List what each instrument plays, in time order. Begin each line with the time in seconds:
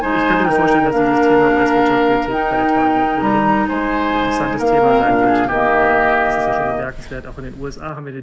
0.00 bassoon G#3, clarinet D#4, oboe C5, flute G#5
0.44 bassoon D#3, oboe A#4, flute G5
0.91 bassoon A#3, clarinet D4, flute F5
2.27 bassoon D#4, clarinet D#4, flute G5
3.21 bassoon G3, flute A#5
3.67 bassoon G#3, oboe C5, flute G#5
4.57 bassoon A#3, oboe A#4, flute F5
4.79 clarinet C4
5.02 bassoon A#2, clarinet D4
5.28 oboe G#4
5.47 bassoon D#3, clarinet A#3, oboe G4, flute D#5